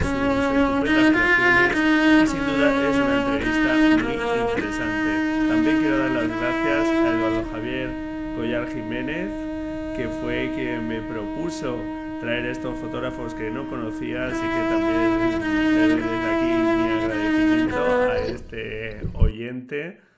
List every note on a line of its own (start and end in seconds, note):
0.02 0.86 C#4
0.86 1.13 D#4
1.13 1.70 F4
1.73 2.26 D#4
2.26 3.41 C#4
3.42 3.99 D#4
4.00 4.57 A#3
4.60 6.29 D#4
6.29 7.43 E4
7.43 14.29 D#4
14.30 15.40 E4
15.40 15.97 D#4
16.00 17.10 E4
17.10 17.67 D#4
17.70 18.28 B3